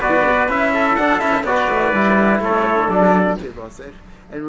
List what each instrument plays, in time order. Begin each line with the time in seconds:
0.00 cello B3, trombone F#4, trumpet B4 D5
0.48 cello C#4, trombone E4, trumpet E5
0.74 trumpet A4
0.95 trombone D4, cello D4, trumpet F#5
1.19 cello C#4, trombone E4, trumpet E5
1.43 cello B3, trombone F#4, trumpet D5
1.49 trumpet B4
1.69 cello A3
1.92 cello G3, trombone E4
2.39 cello A3, trumpet A4 C#5
2.89 cello F#3, trombone D4, trumpet D5